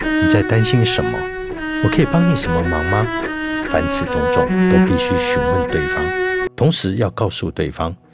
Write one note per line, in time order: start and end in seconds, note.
0.02 0.39 D#4
0.39 1.51 F#4
1.52 1.58 E4
1.58 1.98 D#4
2.03 2.43 C#4
2.45 2.64 B3
2.64 3.04 F#4
3.04 3.24 E4
3.25 3.66 D#4
3.66 4.07 C#4
4.07 4.47 B3
4.48 4.88 F#3
4.88 5.69 B3
5.69 6.47 F#4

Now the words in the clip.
你在担心什么？我可以帮你什么忙吗？凡此种种都必须询问对方，同时要告诉对方